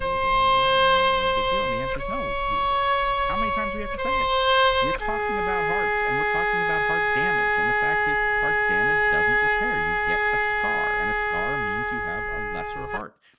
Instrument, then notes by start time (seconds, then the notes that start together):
oboe
0.00 C5
1.98 C#5
3.97 C5
5.00 G#4